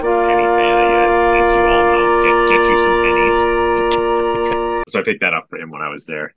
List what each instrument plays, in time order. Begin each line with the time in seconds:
0.00 bassoon A#3, clarinet F4, oboe D5, flute F5
1.97 flute A#5